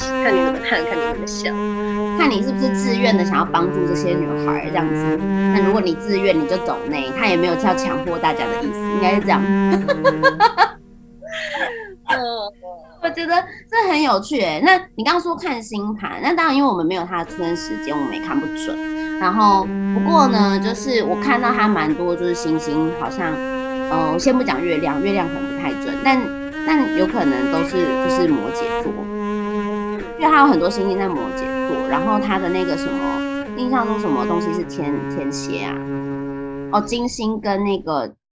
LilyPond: \new Staff \with { instrumentName = "cello" } { \time 4/4 \tempo 4 = 52 c'8 ais8 gis4 g4 d4 | dis8 g8 ais4 c'4 ais8 gis8 | g8 dis8 ais2.~ | ais2. dis'4~ |
dis'4 g4 gis4 ais4 | c'4 cis'2 dis'8 cis'8 | c'8 ais8 gis4 ais4 c'4 | cis'4 gis4 cis2 | }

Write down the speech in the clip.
看你怎么看，看你怎么想，看你是不是自愿的想要帮助这些女孩这样子。那如果你自愿，你就抖内，他也没有叫强迫大家的意思，应该是这样。嗯，我觉得这很有趣。那你刚刚说看星盘，那当然，因为我们没有他的出生时间，我们也看不准。然后。不过呢，就是我看到他蛮多，就是星星好像，呃，我先不讲月亮，月亮可能不太准，但但有可能都是就是摩羯座，嗯，因为他有很多星星在摩羯座，然后他的那个什么印象中什么东西是天天蝎啊？哦，金星跟那个